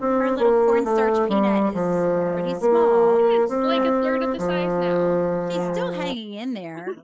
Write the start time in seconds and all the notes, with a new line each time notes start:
0.00 C4
0.38 A#3
0.84 A3
1.28 G3
1.73 F3
2.60 A#3
3.48 C4
4.38 F3